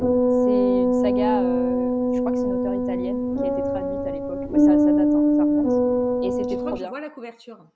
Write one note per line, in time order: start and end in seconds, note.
0.00 3.36 B3
3.36 4.49 C#4
4.52 5.63 D4
5.63 6.77 B3